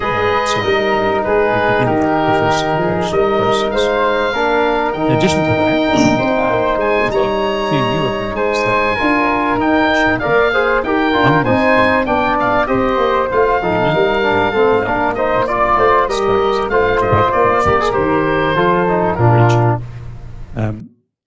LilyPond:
<<
  \new Staff \with { instrumentName = "oboe" } { \time 4/4 \tempo 4 = 97 dis''2 b'4 ais'4~ | ais'4 dis''4 f''2 | g''2. gis''8 ais''8~ | ais''4. gis''2 g''8~ |
g''8 f''4 g''4 gis''4 g''8 | f''8 dis''4 f''2~ f''8~ | f''8 dis''8 d''4 dis''4 f''8 dis''8 | d''4 c''2 ais'4 | }
  \new Staff \with { instrumentName = "flute" } { \time 4/4 b'4 ais'4 gis'4 g'4~ | g'8 gis'8 ais'4 c''4 ais'4~ | ais'2 c''4. cis''8~ | cis''4. c''4 ais'4.~ |
ais'8 d''8 c''8 ais'4 c''4 d''8~ | d''8 c''4. a'8 ais'4 a'8 | ais'8 c''8 d''8 c''8 ais'4 c''4~ | c''8 ais'4. a'4 f'4 | }
  \new Staff \with { instrumentName = "trombone" } { \time 4/4 gis'4 dis'2.~ | dis'2. d'4 | dis'1~ | dis'2~ dis'8 f'4 dis'8~ |
dis'8 ais'8 gis'8 g'8 f'8 dis'4 d'8~ | d'8 g'4 f'8 dis'4 d'8 c'8 | d'8 dis'8 f'4 g'4 f'4~ | f'8 g'16 gis'16 g'4 f'8 dis'8 d'4 | }
  \new Staff \with { instrumentName = "tuba" } { \time 4/4 gis4 g4 gis4 dis4~ | dis8 f8 g4 gis4 ais4 | dis4 dis'8 d'8 c'8 ais8 gis8 g8~ | g4. gis4 d'4 dis'8~ |
dis'8 ais4 dis'8 d'8 c'4 b8~ | b8 c'8 ais8 a8 f8 g4 a8 | ais4. a8 g4 a4 | ais4 dis4 f4 ais,4 | }
>>